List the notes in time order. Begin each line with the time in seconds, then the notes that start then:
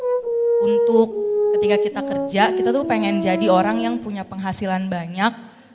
0.00 B4
0.23 A#4
1.10 G#4
1.91 C#4
2.38 F#4
2.77 E4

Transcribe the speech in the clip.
untuk ketika kita kerja kita tuh pengen jadi orang yang punya penghasilan banyak